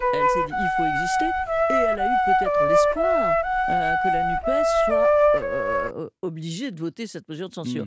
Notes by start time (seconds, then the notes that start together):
0.00 B4
0.49 F#5
1.46 E5
1.96 F#5
2.44 D5
2.95 E5
3.42 F#5
4.42 E5
4.90 D5
5.41 C#5